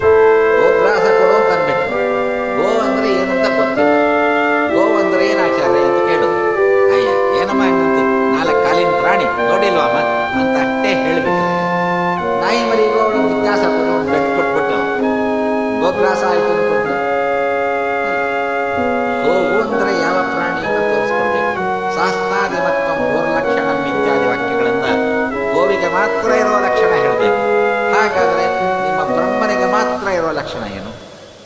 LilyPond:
<<
  \new Staff \with { instrumentName = "trumpet" } { \time 4/4 \tempo 4 = 64 c''4 f''2 e''4 | f''4 e''4 d''2 | c''4 f''4 g''2 | a''4 fis''2 f''8 fis''8 |
gis''2 f''2~ | f''4 fis''4 gis''4 fis''4 | gis''4 fis''2 e''4 | dis''4 f''4 fis''4 dis''4 | }
  \new Staff \with { instrumentName = "horn" } { \time 4/4 a'8 b'8 c''4 d''4. e''8 | d''4. c''4 b'16 a'16 b'4 | g'4 c''4 d''4 c''4~ | c''4 cis''4 gis'2~ |
gis'4 c''4 cis''2~ | cis''2 b'4 ais'4 | cis''4. b'8 ais'4 gis'8 ais'8 | b'2 cis''4. b'8 | }
  \new Staff \with { instrumentName = "trombone" } { \time 4/4 e'4 a'4 g'4. c''8 | a'4 g'4 a'4 g'8 f'8 | e'4 f'2 e'4 | f'2 dis'4 cis'4 |
dis'4 gis'2.~ | gis'4 cis'4 dis'8 f'8 fis'4 | e'8 dis'8 cis'4. dis'8 e'4 | fis'4 gis'4 fis'2 | }
  \new Staff \with { instrumentName = "tuba" } { \time 4/4 a2 b4 c'4 | d'4 e'4 f'4 g'4 | c'4 a4 ais4 c'4 | f4 ais4 c'4 cis'4 |
c'4 gis4 cis'2 | b4 ais4 gis4 fis4 | cis'8 b8 ais8 gis8 ais8 c'8 cis'4 | b8 a8 gis4 ais8 fis8 b4 | }
>>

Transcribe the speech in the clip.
ಗೋಗ್ರಾಸ ಕೊಡು ಅಂತ ಅನ್ಬಿಟ್ರು ಗೋ ಅಂದರೆ ಏನಂತ ಗೊತ್ತಿಲ್ಲ. ಗೋ ಅಂದರೆ ಏನು ಆಚಾರ್ಯ ಅಂತ ಕೇಳಿದ್ಲು. ಅಯ್ಯ, ಏನಮ್ಮ ಹಂಗಂತಿ? ನಾಲ್ಕು ಕಾಲಿನ ಪ್ರಾಣಿ, ನೋಡಿಲ್ವಮ್ಮ? ಅಂತ ಅಷ್ಟೇ ಹೇಳಿಬಿಟ್ರೆ, ನಾಯಿ ಮರಿಗೂ ಅವಳು ಜಿಜ್ಞಾಸ ಕೊಡು ಒಂದು ಬೆಡ್ ಕೊಟ್ಬಿಟ್ಟು, ಗೋಗ್ರಾಸ ಆಯಿತು ಅಂದ್ಕೊಂಡ್ರೆ ಅಲ್ಲ. ಗೋವು ಅಂದರೆ ಯಾವ ಪ್ರಾಣಿ ಅಂತ ತೋರಿಸ್ಕೊಡ್ಬೇಕು. ಶಾಸ್ತ್ರಾದಿ ಮತ್ತು ಗೋರ್ಲಕ್ಷಣಂ ಇತ್ಯಾದಿ ವಾಕ್ಯಗಳಿಂದ ಗೋವಿಗೆ ಮಾತ್ರ ಇರೋ ಲಕ್ಷಣ ಹೇಳಬೇಕು. ಹಾಗಾದರೆ ನಿಮ್ಮ ಬ್ರಹ್ಮನಿಗೆ ಮಾತ್ರ ಇರೋ ಲಕ್ಷಣ ಏನು?